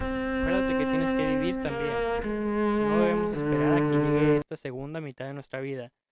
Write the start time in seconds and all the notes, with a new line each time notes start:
0.00 C4
1.67 A#3
2.22 G#3
3.33 D3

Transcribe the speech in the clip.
Acuérdate que tienes que vivir también. No debemos esperar a que llegue esta segunda mitad de nuestra vida